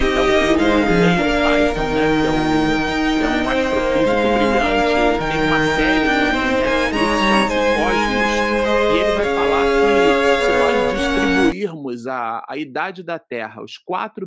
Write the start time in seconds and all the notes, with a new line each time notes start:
0.00 C4 D#4 G4 D#5
0.30 A#3
0.58 G#3 C5 F5
0.85 F3 G#4
1.16 A#3 D4 A#4
1.74 D#3 D#4 G5
2.88 D#4
3.21 D4
3.44 C4 C5
3.74 A#3
4.04 G#3 F5
4.60 A#3 D4 A#4
5.18 D#3 D#4 G5
5.77 D#4
6.06 D4
6.31 C4 C5
6.64 A#3 G#5
6.91 G#3 C#5 A#5
7.19 G3
7.45 G#3 C5 G#5
7.79 A#4
8.09 C5
8.63 G#4 D#5
9.21 C#4 C#5 F5
10.39 B3
10.94 A#3 C#4 F#5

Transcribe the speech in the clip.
Então, e o Neil Tyson, né, que é o é um astrofísico brilhante, tem uma série no, no Netflix chama-se Cosmos, e ele vai falar que se nós distribuirmos a, a idade da Terra, os 4